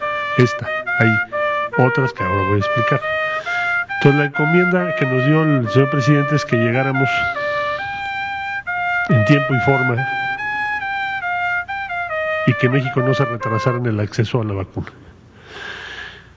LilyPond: \new Staff \with { instrumentName = "trumpet" } { \time 4/4 \tempo 4 = 139 d''4. dis''8 f''4 d''4 | ais'4 c''4 d''4 dis''4 | f''4 g''4 f''4 dis''4~ | dis''4 d''2 dis''8 g''8 |
f''4 d''4 g''2 | f''4 dis''4 f''4 g''4 | gis''4 g''4 f''4 g''8 f''8 | dis''4 d''8 dis''16 f''16 d''4 c''4 | }